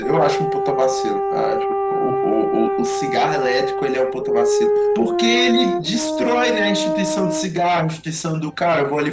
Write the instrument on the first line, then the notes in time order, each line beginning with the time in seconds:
horn
0.01 G4
4.17 G#4
4.99 F4
5.83 D#4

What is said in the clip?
Eu acho um puta vacilo. Acho. O, o, o, o cigarro elétrico, ele é um puta vacilo. Porque ele destrói, né, a instituição de cigarro, a instituição do cara, eu vou ali